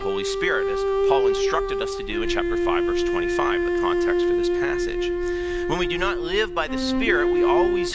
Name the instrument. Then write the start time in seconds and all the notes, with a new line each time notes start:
viola
0.00 G4
2.11 F4
6.66 C4
7.06 F4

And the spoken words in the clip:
Holy Spirit, as Paul instructed us to do in chapter 5, verse 25, the context for this passage. When we do not live by the Spirit, we always